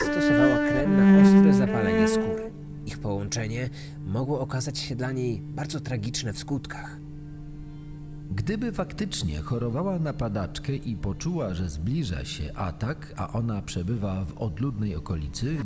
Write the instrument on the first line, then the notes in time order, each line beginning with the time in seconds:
cello
0.04 D4
0.84 G3
1.66 A3
2.47 D3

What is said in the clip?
stosowała krem na ostre zapalenie skóry. Ich połączenie mogło okazać się dla niej bardzo tragiczne w skutkach. Gdyby faktycznie chorowała na padaczkę i poczuła, że zbliża się atak, a ona przebywa w odludnej okolicy,